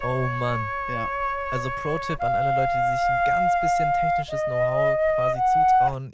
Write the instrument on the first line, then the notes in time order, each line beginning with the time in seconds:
flute
0.00 C#5
2.18 F5
4.28 D#5
5.34 F#5